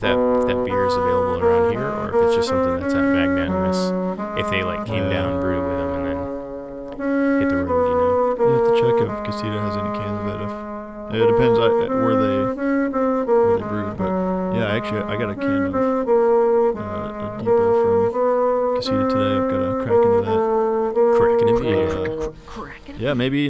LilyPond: \new Staff \with { instrumentName = "bassoon" } { \time 4/4 \tempo 4 = 86 b,4 b4 ais8 gis8 ais8 c'8 | cis'4 fis4 gis4 cis4~ | cis2 cis'4 b4 | ais4 gis2. |
ais4 c'4 cis'8 c'8 ais8 gis8 | fis4 gis4 cis'8 c'8 ais4 | gis4 ais4 b4 c'4~ | c'8 ais8 a4 ais4 dis4 | }